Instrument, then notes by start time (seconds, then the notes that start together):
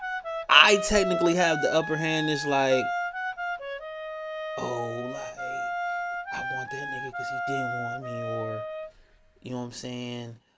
clarinet
0.00 F#5
0.23 E5
0.48 D#5
0.91 E5
1.36 F#5
1.79 G#5
2.68 F5
3.12 F#5
3.36 F5
3.59 C#5
3.79 D#5
5.36 F5
6.25 G5
6.65 G#5
7.12 F5
8.01 D#5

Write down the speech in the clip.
I technically have the upper hand. It's like, oh, like I want that nigga because he didn't want me, or you know what I'm saying.